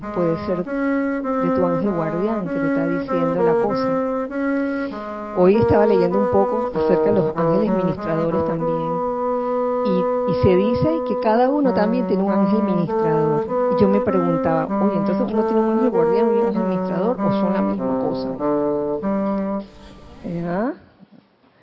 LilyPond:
\new Staff \with { instrumentName = "bassoon" } { \time 4/4 \tempo 4 = 98 gis4 cis'4 c'4 gis4 | cis'4 c'8 ais8 c'4 cis'4 | gis4 ais4 b4 dis4 | e8 fis8 gis8 e8 b2~ |
b2. fis4 | g4 a4 b4 c'4 | g4 a4 ais4 fis4 | g4 c4 d4 g4 | }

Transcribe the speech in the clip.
puede ser de tu ángel guardián que te está diciendo la cosa. Hoy estaba leyendo un poco acerca de los ángeles ministradores también. Y, y, se dice que cada uno también tiene un ángel ministrador. Y yo me preguntaba, oye, entonces uno tiene un ángel guardián y un ángel ministrador o son la misma cosa. ¿Ah?